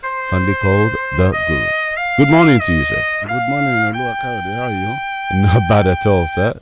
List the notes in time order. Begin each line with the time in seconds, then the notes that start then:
0.02 C5
1.32 D#5
1.96 F5
2.59 D#5
3.28 F5
3.93 G5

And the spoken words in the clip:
fondly called the Guru. Good morning to you, sir. Good morning, Oluwakayode. How are you? Not bad at all, sir.